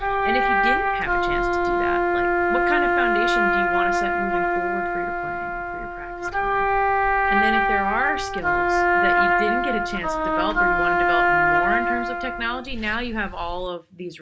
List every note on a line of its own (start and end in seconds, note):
0.00 1.05 G4
1.05 6.31 F4
6.32 8.41 G4
8.41 9.99 F4
10.02 10.54 D#4
10.54 12.64 F4